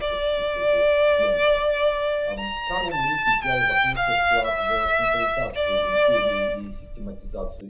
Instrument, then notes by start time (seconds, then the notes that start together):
violin
0.00 D5
2.37 A#5
2.91 A5
3.41 G5
3.96 F5
4.44 E5
5.55 D5